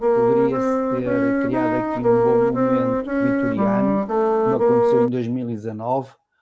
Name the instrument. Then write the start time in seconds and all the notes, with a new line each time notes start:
bassoon
0.00 A#3
0.50 C4
1.05 C#4
1.51 D#4
2.02 A#3
2.53 C4
3.05 C#4
3.55 G3
4.07 A3
4.57 A#3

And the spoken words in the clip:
Poderia-se ter criado aqui um bom momento vitoriano, como aconteceu em 2019,